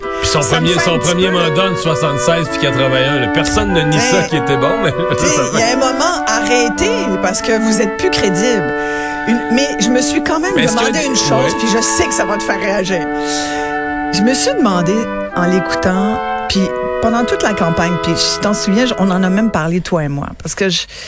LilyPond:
<<
  \new Staff \with { instrumentName = "flute" } { \time 4/4 \tempo 4 = 98 e''4 d''4 cis''4 d''4 | e''4 fis''4 g''4 fis''8 e''8 | d''4 e''4 fis''4 e''4~ | e''4 fis''2.~ |
fis''4 gis''4 a''2~ | a''4 fis''2. | d''4 e''4 fis''4 dis''4 | e''1 | }
  \new Staff \with { instrumentName = "oboe" } { \time 4/4 b'2 cis''4 b'4 | a'2 b'4 cis''4 | b'4 a'8 g'8 fis'4 b'4 | a'1~ |
a'4 b'4 cis''2~ | cis''4 a'2. | b'4 g'4 c''4 b'4~ | b'1 | }
  \new Staff \with { instrumentName = "clarinet" } { \time 4/4 g'4 fis'2. | e'4 d'2 cis'4 | fis'4 e'4 d'2 | cis'4 d'2.~ |
d'2 e'2~ | e'4 d'2.~ | d'4 e'4 a'4 fis'4 | gis'1 | }
  \new Staff \with { instrumentName = "bassoon" } { \time 4/4 e'4 b4 ais4 b4 | cis'4 d'4 b4 ais4 | b4 cis'4 d'4 g4 | a4 d2. |
d'4 b4 a2~ | a4 d2. | g4 c'8 b8 a4 b4 | e1 | }
>>